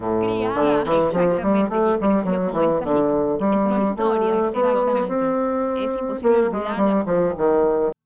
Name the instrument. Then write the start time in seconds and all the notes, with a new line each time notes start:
bassoon
0.00 A2
0.55 D3
0.85 E3
1.12 F3
1.42 G3
1.69 A3
2.00 G3
2.24 F#3
2.52 E3
2.84 D3
3.39 G3
3.95 A3
4.53 B3
5.07 C4
6.22 A#3
6.52 G#3
6.76 G3
7.05 F3
7.37 D#3